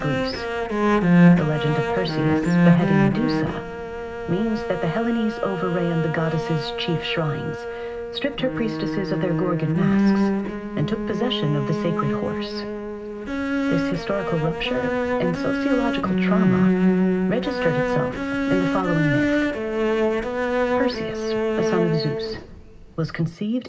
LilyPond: \new Staff \with { instrumentName = "cello" } { \time 4/4 \tempo 4 = 86 c'8 ais8 gis8 f8 ais4 dis8 f8 | g8 dis8 ais2.~ | ais1 | dis2 g4 gis4~ |
gis2. cis'4 | ais4 b4 cis'4 fis4~ | fis4 b4 cis'4 d'4 | a4 b4 a2 | }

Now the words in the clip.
Greece. The legend of Perseus beheading Medusa means that the Hellenes overran the goddess's chief shrines, stripped her priestesses of their Gorgon masks, and took possession of the sacred horse. This historical rupture and sociological trauma registered itself in the following myth. Perseus, a son of Zeus, was conceived